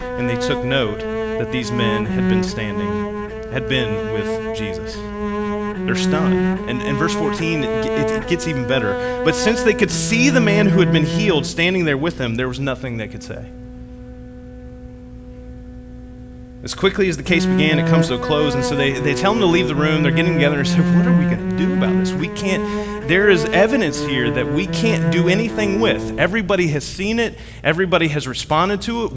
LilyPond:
\new Staff \with { instrumentName = "cello" } { \time 4/4 \tempo 4 = 73 b4 a4 gis8 fis8 gis4 | a2 gis4 fis4 | gis4 a4 b2 | e2 b2~ |
b1~ | b4 fis8 e8 b4 b,4 | e4 f4 fis4 gis4 | a4 d4 e4 a,4 | }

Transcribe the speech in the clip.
and they took note that these men had been standing, had been with Jesus. They're stunned. And in verse 14, it gets even better. But since they could see the man who had been healed standing there with them, there was nothing they could say. As quickly as the case began, it comes to a close. And so they, they tell them to leave the room. They're getting together and say, What are we going to do about this? We can't, there is evidence here that we can't do anything with. Everybody has seen it, everybody has responded to it.